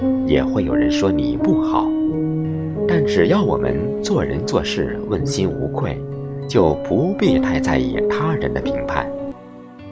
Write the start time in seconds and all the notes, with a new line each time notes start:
0.00 C4
0.69 D4
1.39 D#4
2.08 D#3
2.75 G#3
5.18 C#3
6.55 C#4
7.25 C4
7.92 G#3
8.63 C#4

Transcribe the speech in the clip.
也会有人说你不好。但只要我们做人做事问心无愧，就不必太在意他人的评判。